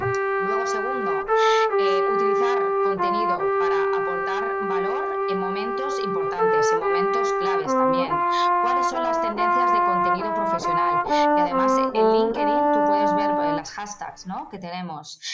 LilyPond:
\new Staff \with { instrumentName = "trombone" } { \time 4/4 \tempo 4 = 141 g'2. a'4 | g'2. f'4 | g'1~ | g'2. a'4 |
g'2 c'4 f'4~ | f'4 e'4 f'2 | e'4 f'4 d'4 c'4 | a4 d'2. | }